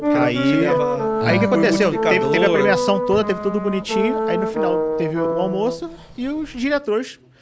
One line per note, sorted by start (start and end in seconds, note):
0.00 0.32 D4
0.33 0.65 C#4
0.65 0.97 B3
0.97 1.27 A3
1.27 1.92 G3
1.92 2.54 A3
2.54 3.18 B3
3.20 3.84 G#3
3.88 4.52 A3
4.53 5.13 D#3
5.13 5.78 E3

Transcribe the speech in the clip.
Aí- ganhava Aí o que por aconteceu? Teve, teve a premiação toda, teve tudo bonitinho. Aí no final teve o almoço e os diretores.